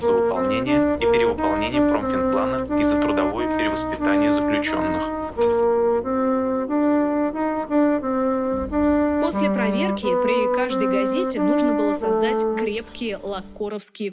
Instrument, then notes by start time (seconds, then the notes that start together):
bassoon
0.00 A#3
0.33 C4
0.65 D4
0.99 A#3
1.37 D#4
1.71 D4
2.00 C4
2.68 D4
3.37 D#4
3.99 D4
4.65 D#4
5.36 A#3
6.02 C4
6.67 D4
7.33 D#4
7.68 D4
8.01 C4
8.70 D4
9.32 G3
10.02 B3
10.68 C4
11.35 D4
12.00 A3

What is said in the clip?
за выполнение и перевыполнение промфинплана и за трудовое перевоспитание заключенных. После проверки при каждой газете нужно было создать крепкие лаккоровские